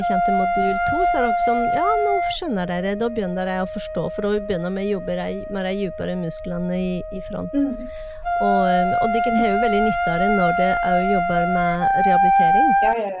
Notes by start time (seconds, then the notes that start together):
0.00 F5
2.35 D#5
8.24 F5
11.79 G5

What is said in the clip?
jeg kommer til modul to, så er det akkurat som ja, nå skjønner dere, da begynner dere å forstå, for da begynner vi å jobbe med de dypere musklene i, i front. Mm. Og, um, og de kan ha veldig nytte av det når de òg jobber med rehabilitering ja, ja, ja.